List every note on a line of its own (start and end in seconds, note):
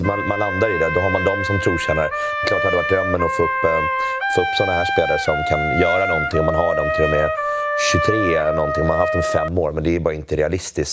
0.02 2.10 C5
2.10 3.15 D5
3.18 4.20 C5
4.20 5.25 G5
5.25 6.31 F5
6.32 7.36 D#5
7.36 8.42 D5
8.43 9.48 D#5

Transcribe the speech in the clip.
Man, man, landar i det. Då har man dem som trotjänare. Det är klart det hade varit drömmen att få upp, eh, få upp sådana här spelare som kan göra någonting. Och man har dem till och med 23 eller någonting. Man har haft dem i fem år, men det är bara inte realistiskt.